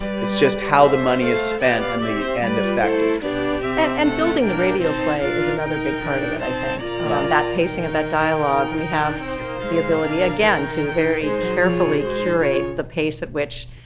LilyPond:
<<
  \new Staff \with { instrumentName = "violin" } { \time 4/4 \tempo 4 = 150 d''2 e''4 f''4 | g''8 f''8 e''4 d''4 c''4 | d''4 e''4 fis''4 g''4 | a''4 f''4 g''2 |
a''4 ais''2 g''4~ | g''1 | f''2 g''2 | c''4 cis''4 c''4 cis''4 | }
  \new Staff \with { instrumentName = "violin" } { \time 4/4 b'2 c''2 | d''4. c''8 b'4 a'4 | g'2 a'4 ais'4 | c''4 ais'2. |
c''4 d''2 ais'4~ | ais'2. c''4~ | c''4 ais'2. | gis'1 | }
  \new Staff \with { instrumentName = "viola" } { \time 4/4 g'2. a'4 | g'2~ g'8 f'8 e'4 | d'4 c'2 d'4 | dis'4 f'4 dis'2~ |
dis'4 f'2 dis'4~ | dis'1~ | dis'4 d'4 dis'2~ | dis'4 f'4 fis'8 dis'8 f'4 | }
  \new Staff \with { instrumentName = "cello" } { \time 4/4 g2 c'8 b8 a4 | b4 c'4 g4 a4 | b4 c'4 a4 ais4 | c'4 d'4 dis'4 d'4 |
c'4 ais2 dis4~ | dis2 dis'8 d'8 c'8 ais8 | gis4 ais4 dis2 | gis8 fis8 f8 cis8 gis4 cis4 | }
>>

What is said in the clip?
It's just how the money is spent and the end effect is different. And, and building the radio play is another big part of it, I think. Um, Yeah. That pacing of that dialogue, we have the ability, again, to very carefully curate the pace at which